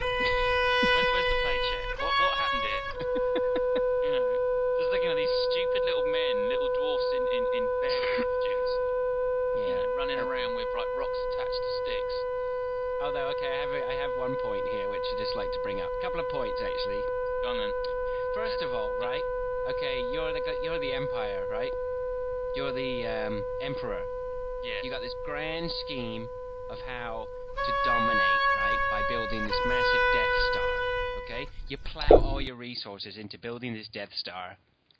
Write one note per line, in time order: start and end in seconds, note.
0.00 1.95 B4
1.98 2.94 C#5
2.94 27.53 B4
27.56 29.49 C#5
29.49 31.46 B4